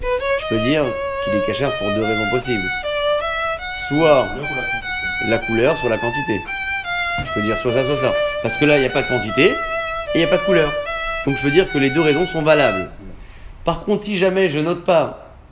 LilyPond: \new Staff \with { instrumentName = "violin" } { \time 4/4 \tempo 4 = 149 b'8 cis''8 dis''4 cis''2 | dis''4 f''4 fis''4 d''4 | e''4 fis''2 g''4 | fis''4. g''8 a''2 |
g''4 f''4 e''4 d''4~ | d''4 g''4 fis''4 e''4~ | e''4 d''2 e''4 | g''4 fis''2 e''4 | }